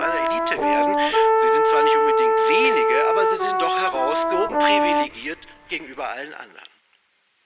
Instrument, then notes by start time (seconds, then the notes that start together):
trombone
0.00 E4
0.60 D4
1.12 A4
3.38 F#4
3.94 E4
4.52 D4